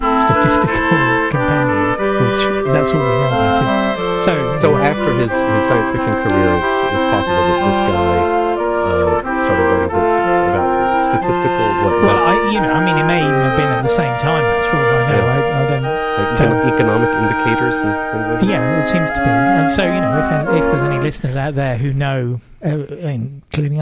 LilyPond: <<
  \new Staff \with { instrumentName = "flute" } { \time 4/4 \tempo 4 = 91 a'8 b'8 c''4 d''2 | e''4 f''8 e''8 d''2 | c''4 g''2 a''8 g''8 | f''4 d''4 c''4 f''4 |
g''4 a''4 ais''4 g''4~ | g''4 f''2. | g''1 | dis''4 f''4 dis''4 cis''4 | }
  \new Staff \with { instrumentName = "oboe" } { \time 4/4 e'4 a'4 g'8 a'8 b'4 | c''2. b'4 | g'4 c''2.~ | c''4 ais'8. a'16 g'4 a'4 |
ais'4 c''4 d''4 ais'4 | dis''4 d''2. | dis''4 ais'2. | gis'2~ gis'8 fis'8 f'4 | }
  \new Staff \with { instrumentName = "clarinet" } { \time 4/4 c'8 d'8 e'4 d'4 g'4~ | g'4 c'4 a'4 g'8 f'8 | e'4. f'8 g'8 e'8 f'4~ | f'2 e'4 f'4~ |
f'8 e'8 f'2 dis'8 f'8 | g'8 a'8 ais'2.~ | ais'4 dis'2.~ | dis'4 cis'4 c'4 cis'8 f'8 | }
  \new Staff \with { instrumentName = "bassoon" } { \time 4/4 a2 b4 g4 | c'8 b8 a8 g8 f4 g4 | c4 c'8 d'8 e'8 c'8 f8 g8 | a4 ais4 c'8 ais8 a8 f8 |
c'4 f4 ais4 dis'4 | c'4 ais2. | dis2. dis'4 | c'4 cis'4 gis4 ais8 gis8 | }
>>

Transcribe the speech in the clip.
statistical compendia, which that's all we know about him. So, you know, So after his, his science fiction career, it's it's possible that this guy uh, started writing books about statistical what well, I you know, I mean, it may even have been at the same time. As for all I know, I, I don't. like econ- economic indicators and things like that. Yeah, it seems to be. And so, you know, if if there's any listeners out there who know, uh, including